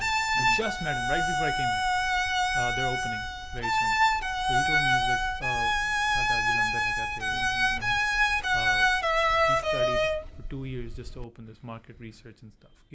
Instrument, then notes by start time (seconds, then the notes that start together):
violin
0.00 A5
0.61 F#5
3.62 A5
4.21 F#5
5.41 G#5
7.19 F#5
7.81 G#5
8.43 F#5
9.02 E5
9.62 D#5